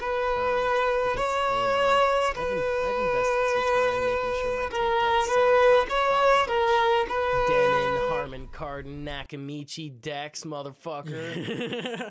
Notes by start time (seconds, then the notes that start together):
0.00 B4
1.16 C#5
2.35 B4
4.71 A#4
5.27 B4
5.89 C#5
6.47 A#4
7.09 B4